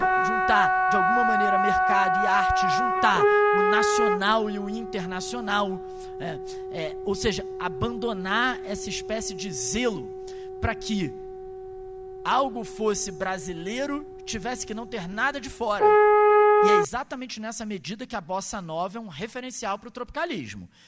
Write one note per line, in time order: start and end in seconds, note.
0.00 3.15 F#4
3.18 4.18 G#4
4.18 15.76 F#4
15.80 16.85 G#4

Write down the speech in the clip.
juntar de alguma maneira mercado e arte, juntar o nacional e o internacional, é, é, ou seja, abandonar essa espécie de zelo para que algo fosse brasileiro, tivesse que não ter nada de fora. E é exatamente nessa medida que a bossa nova é um referencial para o tropicalismo.